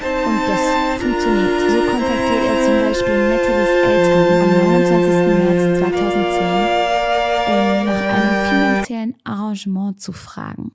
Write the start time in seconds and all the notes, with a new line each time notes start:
0.00 C4 D#4 C5 A5
0.99 D4 F4 A#4 A#5
1.97 C4 E4 C5
2.93 F4 A5
3.95 F3
5.90 A#3 D5 F5
6.89 A#4
7.85 G3 G5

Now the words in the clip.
und das funktioniert. So kontaktiert er zum Beispiel Nathalies Eltern am 29. März 2010 um nach einem finanziellen Arrangement zu fragen.